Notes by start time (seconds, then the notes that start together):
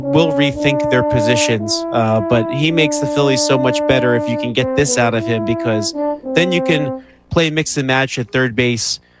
0.00 C#4
0.54 D4
1.58 E4
2.68 D4
4.57 C4
4.85 B3
5.13 E4
5.93 D4
6.23 C4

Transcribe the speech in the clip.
will rethink their positions. Uh, but he makes the Phillies so much better if you can get this out of him because then you can play mix and match at third base